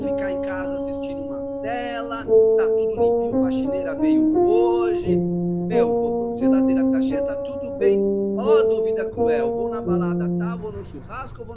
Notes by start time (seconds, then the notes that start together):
0.00 C#4
2.27 A3
2.97 A#3
3.31 C4
3.64 C#4
3.98 D#4
4.34 F4
5.05 F3
5.71 A#3
6.40 C4
7.10 C#4
7.79 G3
8.43 A3
9.17 A#3
9.85 F3